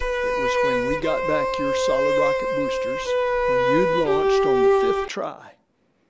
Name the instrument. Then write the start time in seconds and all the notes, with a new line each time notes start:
violin
0.00 B4
1.03 C5
3.05 B4
4.06 G4